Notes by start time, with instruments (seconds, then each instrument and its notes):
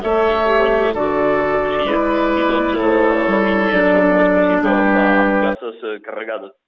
0.00 bassoon A3, clarinet A4, oboe C#5, flute E5
0.45 clarinet G4
0.93 bassoon D3, clarinet F#4, oboe A4, flute D5
1.83 bassoon G#3, clarinet E4, oboe B4
2.78 bassoon A3, oboe A4, flute C#5
3.27 bassoon G3
3.70 bassoon F#3, clarinet D4, flute D5
4.62 bassoon G3, oboe G4, flute B4